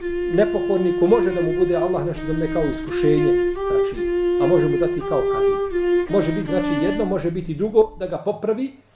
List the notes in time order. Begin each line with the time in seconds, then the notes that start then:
0.00 F4
2.15 D#4
2.89 F4
3.55 G4
3.95 F4
5.00 G4
5.71 F4
6.08 D#4
6.46 D4